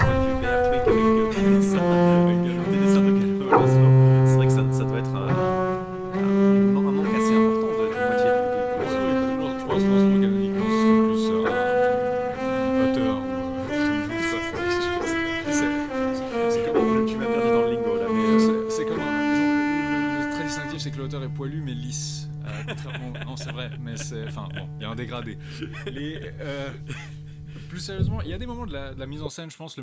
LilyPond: \new Staff \with { instrumentName = "double bass" } { \time 4/4 \tempo 4 = 68 c'8 b8 a8 g8 f4 g4 | c2 fis4 g4 | a4 b4 c'4 g4 | a4 b4 c'4. d'8 |
e'8 f'8 e'8 d'8 c'8 ais8 a8 ais8~ | ais8 a4 d'2 d8~ | d1~ | d1 | }